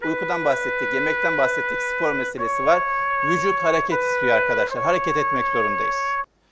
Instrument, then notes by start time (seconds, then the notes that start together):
trumpet
0.01 B4
2.37 C#5
3.90 B4
4.70 C#5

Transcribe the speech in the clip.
Uykudan bahsettik, yemekten bahsettik, spor meselesi var. Vücut hareket istiyor arkadaşlar. Hareket etmek zorundayız.